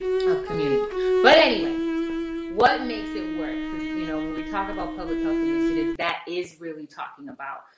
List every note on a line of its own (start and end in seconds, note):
0.00 0.44 F#4
0.46 0.90 G#4
0.91 1.30 F#4
1.30 2.62 E4
2.64 5.06 D#4
5.06 5.95 E4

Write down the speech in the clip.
of community. But anyway, what makes it work? Because, you know, when we talk about public health initiatives, that is really talking about